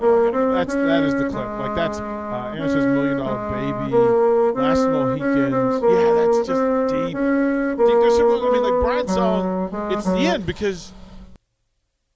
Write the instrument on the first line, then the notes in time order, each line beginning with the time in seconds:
bassoon
0.00 A#3
0.31 C4
0.67 C#4
1.32 G#3
2.57 C#4
3.25 G#3
3.90 A#3
4.53 C4
5.18 C#4
5.50 C4
5.80 A#3
6.46 C4
7.12 C#4
7.77 A#3
8.38 B3
9.07 F#3
9.70 G#3
10.04 F#3